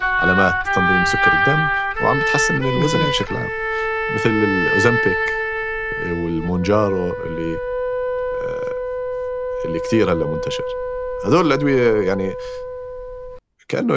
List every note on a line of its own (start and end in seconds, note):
0.00 0.65 F#4
0.65 1.95 G4
1.95 2.60 A4
2.60 3.25 B4
3.27 6.51 A4
6.51 13.36 B4